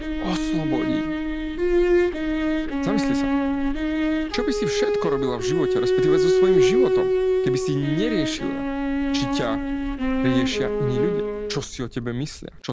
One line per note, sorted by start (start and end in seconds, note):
0.00 1.57 D#4
1.57 2.12 F4
2.13 2.67 D#4
2.69 3.74 C#4
3.74 4.28 D#4
4.30 5.38 G#4
5.38 7.81 F#4
7.81 8.35 D#4
8.39 9.98 C#4
9.98 10.51 C4
10.51 11.59 G#3